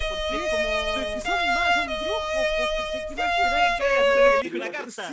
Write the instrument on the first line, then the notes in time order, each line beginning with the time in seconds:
violin
0.00 D#5
1.24 F5
1.87 D#5
3.17 F5
3.80 C#5